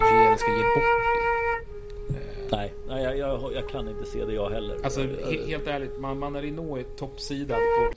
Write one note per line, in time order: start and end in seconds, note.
0.00 0.36 A4
0.40 1.61 A#4
1.61 7.48 G#4
7.50 7.91 A#4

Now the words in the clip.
Gere ska ge bort det. Nej, nej jag, jag, jag, kan inte se det jag heller. Alltså he, helt ärligt, man, man är toppsidad på,